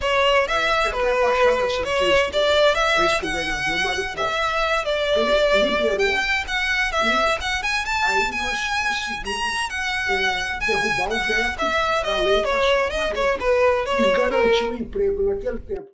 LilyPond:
\new Staff \with { instrumentName = "violin" } { \time 4/4 \tempo 4 = 130 cis''4 e''4 b'2 | cis''4 d''4 e''4 fis''4~ | fis''4 e''4. d''4.~ | d''4 g''4 fis''4 e''4 |
fis''8 gis''8 a''4 gis''2 | ais''4 fis''2 gis''4 | fis''4 e''4 dis''4 cis''4 | dis''8 cis''8 b'4 cis''4 ais'4 | }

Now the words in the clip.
até da Baixada Santista, o ex-governador Mário Covas ele liberou e aí nós conseguimos é, derrubar o veto e a lei passou a valer. E garantiu emprego naquele tempo